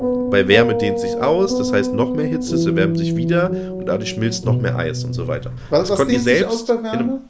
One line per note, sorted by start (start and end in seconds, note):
0.00 0.49 B3
0.50 1.48 A#3
1.48 2.47 B3
2.49 3.46 E3
3.46 4.44 F#3
4.44 5.43 B2